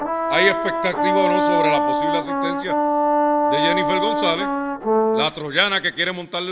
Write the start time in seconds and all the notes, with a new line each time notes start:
0.00 D4 E4
0.96 D4
2.25 C#4
2.66 D4
4.35 C#4
4.84 A3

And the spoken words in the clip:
hay expectativa o no sobre la posible asistencia de Jennifer González, la troyana que quiere montarle